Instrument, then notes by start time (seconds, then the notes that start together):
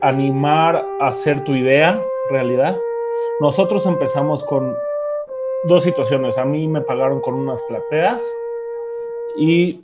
horn
0.00 G4
1.76 C5
2.65 A#4
3.51 C5
4.39 D5
5.28 C5
6.62 A#4